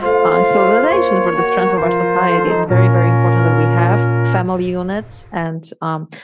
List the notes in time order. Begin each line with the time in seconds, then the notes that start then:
0.00 A3 F4 C5 F5
0.90 A#3 C#5
1.36 F#4 A#4
1.77 F3 F4 C5
2.25 A4
2.48 D#4
2.68 A#2 C#4 F4 A#4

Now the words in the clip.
uh, civilization for the strength of our society it's very very important that we have family units and um,